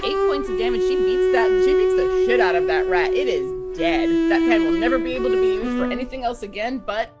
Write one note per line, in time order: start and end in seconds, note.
0.00 0.45 G4
0.45 3.77 F#4
3.77 5.14 E4
5.15 5.61 F#4
5.61 6.07 B3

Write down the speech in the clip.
eight points of damage, she beats that. She beats the shit out of that rat. It is dead. That pan will never be able to be used for anything else again. But